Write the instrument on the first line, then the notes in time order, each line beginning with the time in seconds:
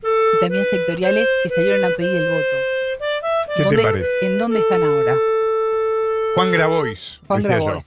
clarinet
0.02 A4
0.49 B4
1.02 C5
1.49 B4
1.99 C5
2.99 D5
3.22 E5
3.47 D5
3.72 A4
3.98 B4
4.47 A4